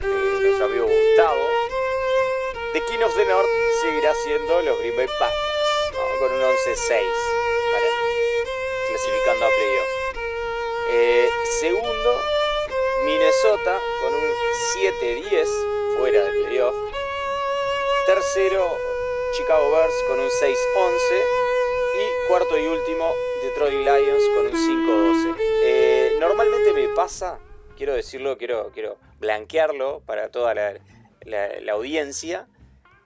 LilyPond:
\new Staff \with { instrumentName = "violin" } { \time 4/4 \tempo 4 = 71 g'4 a'8 ais'8 c''4 ais'4~ | ais'2 d''4 c''4 | ais'2 c''2 | ais'2 d''4 c''4 |
ais'2 gis'2 | cis''2 b'2~ | b'1 | gis'4 e'4 a'4 gis'4 | }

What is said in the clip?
nuestro amigo Gustavo, The King of the North seguirá siendo los Green Bay Packers, ¿no? con un 11-6 para mí, clasificando a playoff. Eh, segundo, Minnesota con un 7-10 fuera de playoff. Tercero, Chicago Bears con un 6-11. Y cuarto y último, Detroit Lions con un 5-12. Eh, normalmente me pasa, quiero decirlo, quiero, quiero blanquearlo para toda la, audiencia,